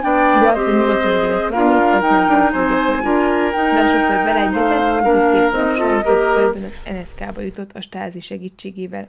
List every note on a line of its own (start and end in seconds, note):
0.00 0.53 B3
0.00 0.50 D4
0.00 0.54 D5
0.00 0.50 G5
0.50 1.55 C4
0.50 1.02 G4
0.50 1.52 C5
0.50 1.50 D#5
1.02 1.52 G#4
1.51 2.01 D4
1.51 2.02 F4
1.51 2.52 A#4
1.51 2.01 F5
2.01 2.26 D#4
2.01 3.02 D#4
2.01 2.51 G5
2.28 2.53 D4
2.52 3.03 C4
2.52 3.02 C5
2.52 3.51 G#5
3.02 3.53 D4
3.02 3.52 F4
3.02 4.51 A#4
3.51 5.03 D#4
3.51 4.54 D#4
3.51 4.51 G5
4.51 5.03 A3
4.51 5.01 C5
4.51 5.52 F5
5.03 5.51 A#3
5.03 5.51 D4
5.03 5.79 A#4
5.51 6.01 C4
5.51 5.76 D#4
5.51 6.52 D#5
5.76 6.01 F4
5.76 6.04 A4
6.04 6.55 A#3
6.04 6.54 G4
6.04 6.54 A#4